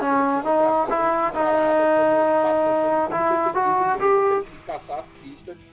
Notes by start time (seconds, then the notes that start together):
0.00 C#4
0.44 D#4
0.89 E4
1.34 D#4
3.11 E4
3.54 F#4
3.99 G4